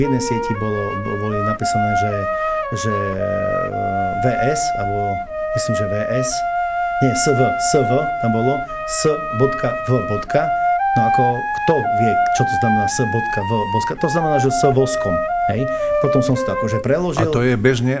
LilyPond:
\new Staff \with { instrumentName = "flute" } { \time 4/4 \tempo 4 = 114 ais'4 cis''4. dis''8 f''4 | dis''4 cis''4 dis''4 f''4~ | f''2 dis''2 | f''1~ |
f''8 dis''2. f''8~ | f''8 g''4 gis''4 f''4 g''8~ | g''8 gis''4 ais''4 gis''8 g''8 f''8 | dis''4 f''8 dis''8 d''4 c''4 | }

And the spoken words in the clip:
jednej sieti bolo, boli napísané, že, že e, VS, alebo myslím, že VS, nie, SV, SV tam bolo, s.v. No ako, kto vie, čo to znamená s.v. To znamená, že s voskom. Hej. Potom som si to akože preložil. A to je bežne